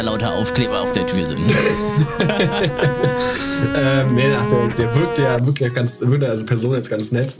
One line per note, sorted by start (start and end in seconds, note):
0.00 1.34 B3
1.34 2.01 G#3
2.01 2.67 A#3
2.67 3.34 B3
3.37 4.03 C#4
4.03 4.70 G#3
4.72 5.39 A#3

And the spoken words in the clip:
lauter Aufkleber auf der Tür sind? ähm, nee, ach, der, der wirkt ja wirklich ganz, wirkt als Person jetzt ganz nett,